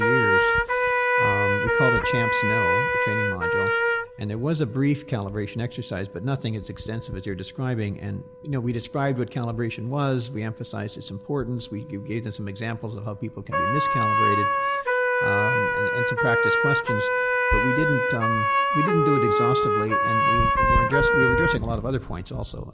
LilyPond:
\new Staff \with { instrumentName = "trumpet" } { \time 4/4 \tempo 4 = 89 ais'4 b'4. ais'8 b'4~ | b'4 ais'4 b'2~ | b'1~ | b'1~ |
b'1 | cis''2 b'2 | ais'4 b'2 cis''4 | gis'4. cis''4 c''8 ais'4 | }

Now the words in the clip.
years. Um, we called it Champs Know, the training module. And there was a brief calibration exercise, but nothing as extensive as you're describing. And, you know, we described what calibration was. We emphasized its importance. We gave them some examples of how people can be miscalibrated um, and, and some practice questions. But we didn't, um, we didn't do it exhaustively. And we were, address, we were addressing a lot of other points also,